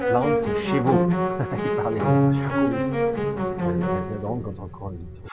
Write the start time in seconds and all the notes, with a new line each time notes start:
0.00 B3
0.21 A#3
0.45 G#3
0.65 F#3
0.90 F3
1.11 F#3
1.57 G#3
2.03 C#3
2.49 C#4
2.71 C4
2.92 A#3
3.15 G#3
3.37 F#3
3.59 F3
3.82 F#3